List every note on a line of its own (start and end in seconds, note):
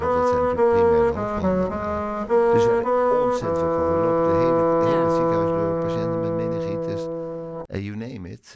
0.00 0.55 B3
0.56 1.12 A#3
1.15 1.41 G#3
1.41 1.69 F#3
1.69 2.26 G#3
2.28 2.83 A#3
2.83 3.39 B3
3.40 7.65 E3